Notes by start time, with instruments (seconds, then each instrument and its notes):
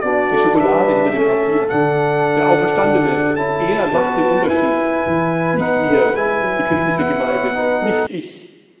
0.00 tuba B3, trombone D4, horn F#4, trumpet D5
0.30 tuba A3
0.58 tuba G3, horn B4, trumpet E5
1.13 tuba A3, trombone C#4, horn A4
1.69 tuba D3, trombone D4, trumpet F#5
2.83 tuba D4
3.35 tuba C#4, trombone E4, trumpet A5
3.91 tuba B3, trombone F#4, horn B4
4.48 tuba E4, trombone E4, trumpet G#5
5.06 tuba E3
5.58 tuba B3, trombone D#4, trumpet F#5
5.88 tuba A3
6.14 tuba G#3, trombone E4, trumpet G#5
6.41 tuba F#3
6.71 tuba E3
6.97 tuba B3, trumpet F#5
7.26 horn C#5
7.54 trombone D#4, horn B4
7.82 horn A4